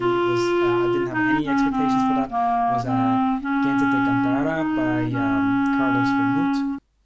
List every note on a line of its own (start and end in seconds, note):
0.00 1.11 F4
1.11 1.39 D#4
1.44 1.70 C#4
1.70 2.27 C4
2.29 2.84 A#3
2.84 3.40 C4
3.40 4.53 C#4
4.53 5.09 D#4
5.09 6.78 C#4